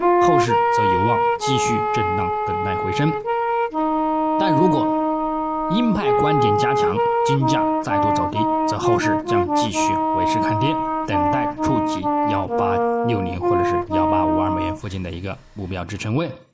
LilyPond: \new Staff \with { instrumentName = "saxophone" } { \time 4/4 \tempo 4 = 130 f'4 ais'2 gis'4~ | gis'2. ais'4 | dis'1~ | dis'4 gis'2 ais'4 |
dis'4 d'4 dis'4 f'8 dis'8 | f'8 d'8 dis'2. | d'4 dis'4 d'4 ais4~ | ais4 f'4 dis'2 | }